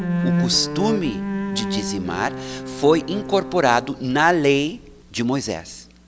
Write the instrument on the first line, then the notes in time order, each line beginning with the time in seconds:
cello
0.00 F3
0.50 D3
1.03 G3
2.03 C3